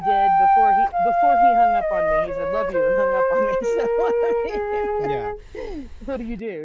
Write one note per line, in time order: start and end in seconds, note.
0.00 0.90 G5
0.92 1.80 F5
1.80 2.25 D#5
2.27 2.72 C#5
2.72 3.61 C5
3.61 4.48 A#4
4.48 5.38 G#4